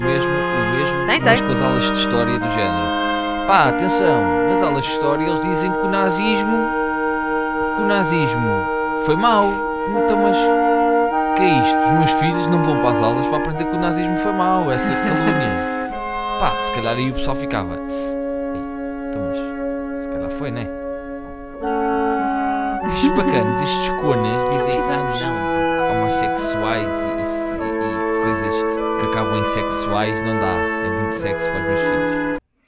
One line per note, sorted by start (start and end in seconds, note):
0.00 1.19 F3
0.00 1.20 F4
0.00 1.19 G#4
0.00 1.18 C5
1.18 2.39 G3
1.18 3.60 D#4
1.18 2.39 A#4
1.18 2.38 D#5
2.39 3.58 G#3
2.39 3.61 C5
2.39 4.79 F5
3.60 4.80 A#3
3.60 4.79 D4
3.60 14.68 A#4
4.79 9.90 D#3
4.79 9.90 D#4
4.79 9.89 G5
9.92 11.09 A#3
9.92 11.09 D4
9.92 11.10 F5
11.09 12.28 D#4
11.09 12.29 D#4
11.09 12.30 G5
12.28 13.48 D4
12.28 13.50 F4
12.28 13.51 G#5
13.52 15.92 D#4
13.52 14.68 D#4
13.52 16.82 F#5
14.68 15.88 C4
14.68 15.88 G#4
15.89 17.07 G#3
15.89 21.61 G#4
15.89 17.10 C5
16.82 21.59 F5
17.07 21.57 C#4
17.07 24.00 C#5
21.59 22.18 A3
21.59 22.80 C#4
21.59 22.80 F#5
22.18 22.78 G#3
22.80 23.98 F#3
22.80 25.18 F#4
22.80 24.00 A5
23.98 25.18 B3
23.98 27.59 B4
23.98 25.20 F#5
25.18 26.37 E3
25.18 31.78 E4
25.18 25.78 G#5
25.78 26.38 F#5
26.37 27.57 G#3
26.37 27.58 E5
27.58 29.41 A3
27.58 28.76 A4
27.58 28.78 C#5
28.76 29.96 B4
28.76 29.98 D5
29.41 29.98 G#3
29.98 31.17 A3
29.98 31.19 A4
29.98 31.19 C#5
31.17 32.37 E3
31.17 32.38 G#4
31.17 32.38 B4
31.79 32.38 D4